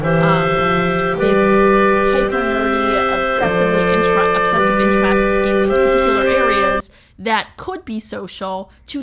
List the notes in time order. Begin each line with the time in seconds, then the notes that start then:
0.00 E3 G4 C5 E5
0.57 F3
1.17 G3 B4 D5
2.26 C4 C5 E5
3.40 F3 A4 D5
4.53 G3 G4 B4
5.68 C4 C5 E5
6.25 D5